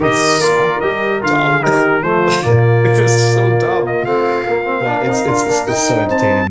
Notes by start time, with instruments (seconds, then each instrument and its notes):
0.00 tuba D#3, trombone G4, horn A#4, trumpet D#5
0.39 tuba A#3, trombone F4, trumpet D5
0.80 tuba G3, trombone G4, trumpet D#5
1.21 tuba D3, trombone F4, trumpet F5
1.42 horn G#4
1.61 tuba D#3, trombone D#4, horn G4, trumpet A#4
2.02 tuba F3, trombone A3, horn F4, trumpet C5
2.42 tuba A#2, trombone A#3, trumpet D5
3.66 tuba A#3
3.85 trumpet D#5
4.05 tuba A3, trombone C4, trumpet F5
4.47 tuba A#3, trombone A#3
4.64 trombone C4
4.84 trombone D4, horn A#4
5.04 tuba C4, trombone D#4
5.27 tuba D4, trombone F4
5.47 tuba A#3, trombone D4
5.67 trombone D#4, tuba D#4, trumpet G5
5.87 tuba D4
6.06 tuba C4, horn C5, trumpet A5